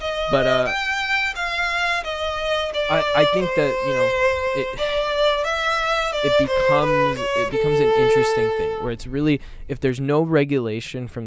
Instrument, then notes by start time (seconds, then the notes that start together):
violin
0.00 D#5
0.65 G5
1.35 F5
2.04 D#5
2.74 D5
3.40 C5
4.77 D5
5.44 E5
6.12 D5
6.47 C5
6.81 B4
7.17 C#5
7.51 A4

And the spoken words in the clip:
but uh, I I think that you know it it becomes it becomes an interesting thing where it's really if there's no regulation from